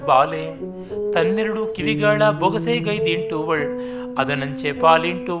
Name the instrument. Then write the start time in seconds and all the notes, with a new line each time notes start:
tuba
0.00 C#4
0.59 F#3
0.90 G#3
1.17 A3
1.78 D3
2.37 E3
2.95 A3
3.57 B3
4.16 C4
4.76 B3